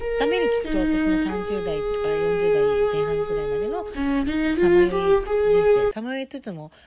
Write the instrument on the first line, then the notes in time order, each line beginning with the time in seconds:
viola
0.00 A#4
0.64 D#4
1.29 G#4
3.94 C#4
4.26 D#4
4.56 F4
4.91 G4
5.26 G#4